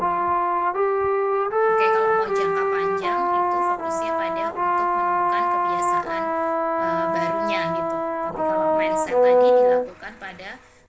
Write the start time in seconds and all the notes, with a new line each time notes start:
0.00 F4
0.74 G4
1.51 A4
2.27 G4
3.02 F4
3.78 E4
4.55 F4
6.06 E4
8.37 D#4
9.09 B3